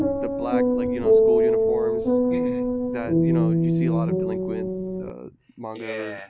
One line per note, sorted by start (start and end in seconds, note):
0.00 0.51 C#4
0.51 1.02 B3
1.03 2.04 A3
2.04 3.06 B3
3.07 4.06 E3
4.06 5.08 F#3